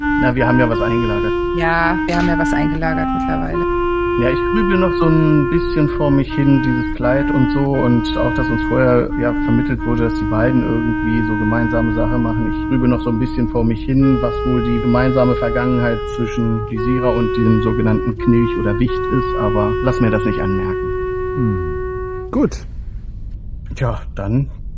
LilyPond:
\new Staff \with { instrumentName = "clarinet" } { \time 4/4 \tempo 4 = 86 d'8 dis'8 f'4. dis'8 d'4 | c'4 f'2.~ | f'4 dis'4 d'4 dis'4~ | dis'4 d'4 dis'2~ |
dis'1 | gis'1 | fis'2 f'4 fis'4~ | fis'1 | }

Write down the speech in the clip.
Na, wir haben ja was eingelagert. Ja, wir haben ja was eingelagert mittlerweile. Ja, ich grübel noch so ein bisschen vor mich hin, dieses Kleid und so und auch, dass uns vorher ja vermittelt wurde, dass die beiden irgendwie so gemeinsame Sache machen. Ich grübel noch so ein bisschen vor mich hin, was wohl die gemeinsame Vergangenheit zwischen Lisira und diesem sogenannten Knilch oder Wicht ist, aber lass mir das nicht anmerken. Hm. Gut. Tja, dann